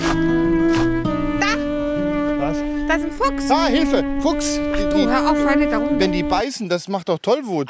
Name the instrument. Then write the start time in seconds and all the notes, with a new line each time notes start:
viola
0.00 E4
1.05 D4
3.22 C#4
4.28 D4